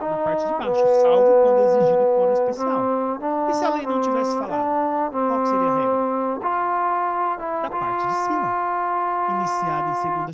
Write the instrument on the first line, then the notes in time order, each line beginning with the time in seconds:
trombone
0.00 D#4
0.62 B3
2.56 C4
3.19 D4
3.82 C4
4.48 D4
5.11 C4
6.42 F4
7.38 E4
7.72 F4